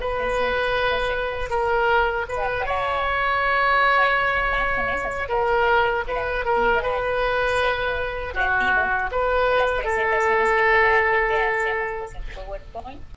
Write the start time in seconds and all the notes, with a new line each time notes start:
0.00 B4
1.49 A#4
2.28 B4
2.65 C#5
5.28 A#4
6.07 B4
6.45 A#4
6.82 B4
8.34 F#4
9.11 B4
9.84 A4